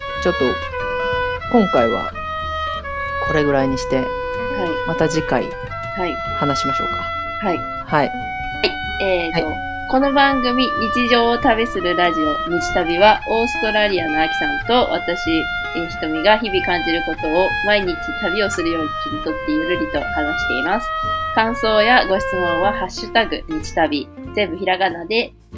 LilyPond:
\new Staff \with { instrumentName = "oboe" } { \time 4/4 \tempo 4 = 84 cis''4 b'4 e''4 dis''4 | cis''4 b'2. | e''2. fis''4~ | fis''2 d''2~ |
d''8 dis''4 f''8 g''8 gis''4 g''8~ | g''8 f''2~ f''8 g''4 | gis''4 f''4 dis''4 c''4 | f''4 dis''4 cis''4 c''4 | }